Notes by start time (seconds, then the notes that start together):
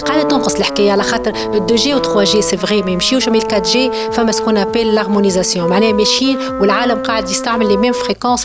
0.00 D3
0.62 C#3
0.95 B2
1.29 A2
1.89 E3
2.55 G#3
3.19 A3
5.58 B3
6.21 C4
7.49 B3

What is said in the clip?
قاعدة تنقص الحكاية على خاطر 2 G و 3 G c'est vrai ما يمشيوش mais 4 G فما ce qu'on appelle l'harmonisation معناها ماشيين والعالم قاعد يستعمل les mêmes fréquences